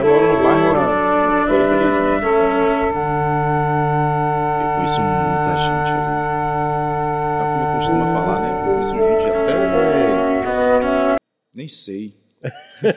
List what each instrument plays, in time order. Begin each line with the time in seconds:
0.00 tuba A3, cello E4, saxophone A4, flute C#5
0.38 tuba G3
0.74 tuba F#3, cello D4, flute D5
1.46 tuba G3, saxophone B4, flute E5
2.21 tuba A3, cello C#4, saxophone A4
2.91 tuba D3, cello D4, flute F#5
7.85 tuba E3
8.24 tuba F#3
8.64 tuba G3
8.95 tuba A3, flute E5
9.33 cello C#4
9.50 saxophone G4
9.70 tuba A#3, saxophone F#4
10.45 cello B3, tuba B3, flute D#5
10.82 cello C#4, flute E5